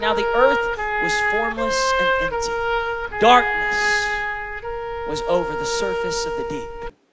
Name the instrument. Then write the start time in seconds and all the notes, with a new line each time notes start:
oboe
0.00 A#4
0.77 G#4
1.57 C5
2.30 A#4
3.11 G#4
4.62 A#4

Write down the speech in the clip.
Now, the earth was formless and empty. Darkness was over the surface of the deep,